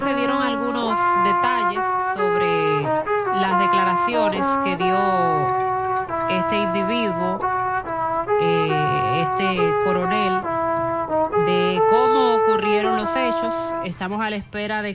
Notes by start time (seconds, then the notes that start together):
0.00 C#4
0.89 F4
1.75 F#4
2.18 G#4
2.83 D#4
3.06 G#4
3.26 F#4
3.50 F4
4.12 D#4
4.36 C#4
4.79 F#4
6.08 E4
7.41 F#4
7.85 E4
8.27 G#4
8.68 F#4
9.57 G#4
10.01 F#4
10.43 E4
11.08 D#4
11.32 G#4
11.75 A4
12.61 G#4
12.83 F#4
13.02 E4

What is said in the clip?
se dieron algunos detalles sobre las declaraciones que dio este individuo, eh, este coronel, de cómo ocurrieron los hechos. Estamos a la espera de